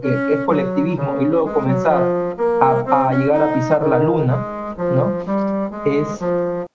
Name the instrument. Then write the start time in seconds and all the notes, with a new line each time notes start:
bassoon
0.03 C#4
0.48 F#3
0.96 C#3
1.44 G#3
1.67 F#3
1.87 F3
2.37 A#3
2.85 C4
3.09 C#4
3.32 D#4
3.79 D#3
4.27 G#3
4.77 F3
5.26 G3
5.70 G#3
6.19 F3